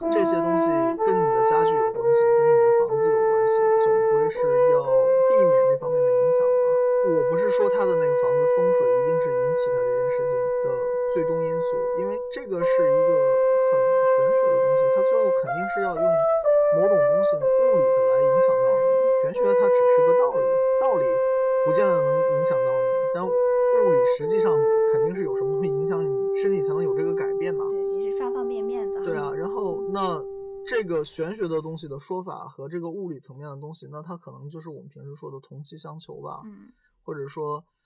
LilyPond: \new Staff \with { instrumentName = "horn" } { \time 4/4 \tempo 4 = 62 e'4 a'4 ais'4 a'4~ | a'8 b'8 c''4 b'2~ | b'1~ | b'4 c''2. |
f''8 e''8 d''4 c''2 | b'4 c''2. | b'4 a'4 g'2~ | g'1 | }